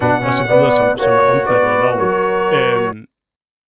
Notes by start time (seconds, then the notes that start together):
0.00 B2 D4 B4 F#5
0.21 C#4 C#5
0.48 B3 D5
0.98 A#3 F#4 C#5
1.45 B3 B4 D5
1.95 F#3 A#4 C#5